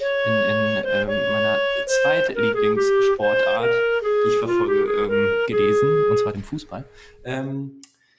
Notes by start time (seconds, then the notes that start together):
0.00 C#5
0.84 C5
1.07 C#5
1.87 C5
2.35 A#4
2.54 G#4
2.75 G4
3.18 C5
3.59 A#4
4.02 G#4
4.45 F4
4.66 G4
4.86 G#4
5.07 A#4
5.49 G#4